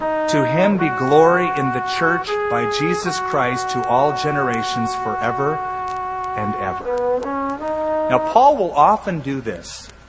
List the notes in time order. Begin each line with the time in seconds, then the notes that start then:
0.00 D#4
0.78 F#4
2.27 G#4
3.04 F#4
6.84 B3
7.23 C#4
7.59 D#4